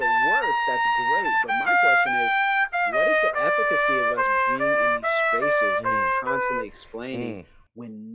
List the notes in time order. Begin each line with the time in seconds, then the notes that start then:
0.00 A5
0.41 A#5
1.24 A5
1.48 G5
1.65 F5
2.05 G5
2.72 F5
2.92 D#5
3.34 D5
4.16 C5
4.59 D5
5.02 E5
5.41 D5
5.84 C5
6.25 B4